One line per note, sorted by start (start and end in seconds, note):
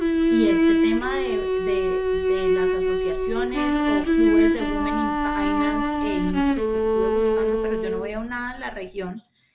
0.00 1.01 E4
1.02 3.54 F#4
3.54 4.04 D4
4.06 4.56 E4
4.59 6.33 D4
6.33 6.57 C#4
6.57 8.08 A3